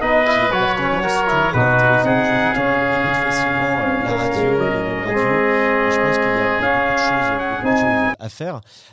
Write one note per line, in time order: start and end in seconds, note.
0.00 0.51 B3
0.00 0.25 D#4
0.00 1.02 B4
0.00 0.51 D#5
0.25 0.50 E4
0.51 1.52 F#3
0.51 0.77 F#4
0.51 1.52 C#5
0.77 1.02 C#4
1.02 1.27 F#4
1.02 1.53 A#4
1.27 1.52 E4
1.52 2.02 B2
1.52 2.55 D#4
1.52 2.04 F#4
1.52 2.03 B4
2.02 2.53 C4
2.02 4.06 G#4
2.02 2.54 F#5
2.54 3.03 C#4
2.54 5.09 C#4
2.54 4.58 F5
3.03 3.54 C#3
3.59 3.81 C#4
3.81 4.07 C4
4.06 4.32 A#3
4.06 5.07 A#4
4.34 4.58 G#3
4.58 5.06 F#3
4.58 6.61 D#5
5.06 6.59 G#3
5.06 8.12 G#4
5.13 6.63 C4
6.59 7.60 C#4
6.59 7.63 C#4
6.59 7.38 F5
7.38 7.64 F#5
7.62 8.13 C4
7.62 8.14 D#4
7.62 8.14 G#5